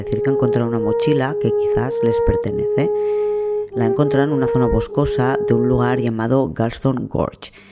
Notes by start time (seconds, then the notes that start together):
0.00 G#4
0.62 A#4
1.25 G#4
1.85 A#4
2.44 G#4
3.71 G4
3.98 G#4
4.26 A#4
4.89 G#4